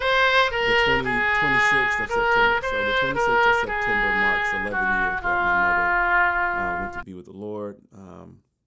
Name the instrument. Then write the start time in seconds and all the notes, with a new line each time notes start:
oboe
0.00 C5
0.51 A#4
1.04 G#4
2.09 A#4
2.62 C5
3.14 A#4
3.67 G#4
4.71 F#4
5.21 F4